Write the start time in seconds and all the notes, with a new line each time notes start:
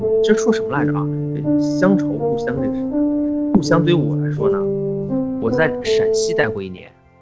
0.00 A3
0.73 D3
1.44 D4
2.19 A#3
2.56 C4
2.91 D4
3.63 D3
4.39 G3
5.09 C4
5.49 B3
5.84 A3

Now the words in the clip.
这说什么来着啊？这乡愁故乡这个事情啊，故乡对于我来说呢，我在陕西待过一年，